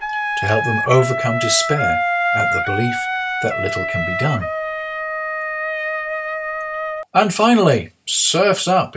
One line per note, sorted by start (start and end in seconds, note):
0.00 0.88 G#5
0.89 1.77 E5
1.77 2.64 F5
2.64 3.50 F#5
3.50 4.38 E5
4.40 7.03 D#5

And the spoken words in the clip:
to help them overcome despair at the belief that little can be done. And finally, surf's up.